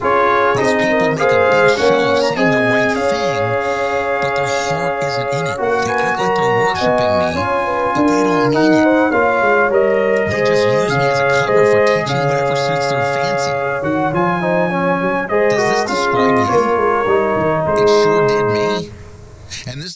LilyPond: <<
  \new Staff \with { instrumentName = "trumpet" } { \time 4/4 \tempo 4 = 102 cis''4 dis''4 f''4 fis''8. ais''16 | gis''4 f''2.~ | f''4. fis''8 gis''8 ais''4 gis''8~ | gis''2~ gis''8 fis''4 f''8~ |
f''8 dis''2 f''4 dis''8~ | dis''8 f''2. fis''8 | gis''2 dis''4 f''8 dis''8 | cis''2 c''2 | }
  \new Staff \with { instrumentName = "horn" } { \time 4/4 gis'4. ais'8 c''4 cis''4 | dis''4 cis''2.~ | cis''2 b'8 ais'4 dis''8~ | dis''8 cis''8 b'8 ais'4. c''8 cis''8~ |
cis''4. c''4 cis''4 c''8~ | c''8 cis''2.~ cis''8~ | cis''8 c''8 cis''4 c''8 ais'8 gis'4 | ais'2 gis'2 | }
  \new Staff \with { instrumentName = "trombone" } { \time 4/4 f'4 dis'4 gis'4 cis'4 | gis'1~ | gis'4. fis'2~ fis'8~ | fis'8 f'2 dis'4 f'8~ |
f'8 ais'4 gis'2~ gis'8~ | gis'2.~ gis'8 fis'8 | f'8 dis'8 cis'4 gis'8 fis'8 f'4~ | f'4 dis'2. | }
  \new Staff \with { instrumentName = "tuba" } { \time 4/4 cis'4 c'4 ais8 gis8 ais4 | c'4 cis'2.~ | cis'4. ais4 fis4 b8~ | b8 cis'4 d'4 dis'4 ais8 |
gis8 g4 gis4 cis4 gis8~ | gis8 cis2. dis8 | f4. fis8 gis4 cis'8 c'8 | ais8 gis8 g8 dis8 gis2 | }
>>